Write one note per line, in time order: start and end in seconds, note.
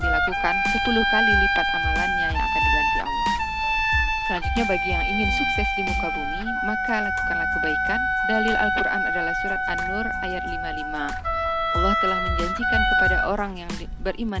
0.00 0.31 F5
0.31 2.34 G5
2.34 3.02 A5
3.05 3.38 A#5
3.38 4.41 A5
4.41 6.45 G5
6.45 11.22 F#5
11.24 12.60 E5
12.60 13.28 F#5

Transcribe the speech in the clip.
dilakukan, sepuluh kali lipat amalannya yang akan diganti Allah. Selanjutnya bagi yang ingin sukses di muka bumi, maka lakukanlah kebaikan. Dalil Al-Quran adalah surat An-Nur ayat 55. Allah telah menjanjikan kepada orang yang beriman